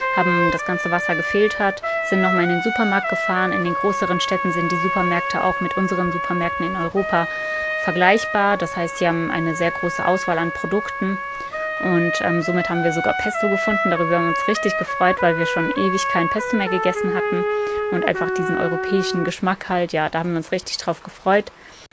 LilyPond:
\new Staff \with { instrumentName = "trumpet" } { \time 4/4 \tempo 4 = 99 c''4 d''2 e''4 | fis''4 e''8 d''8 cis''2~ | cis''2.~ cis''8 dis''8~ | dis''2 cis''2~ |
cis''2. dis''4~ | dis''8 e''8 fis''4 e''4 cis''4 | dis''8 cis''8 b'4 cis''4 b'8 a'8 | gis'2 fis'2 | }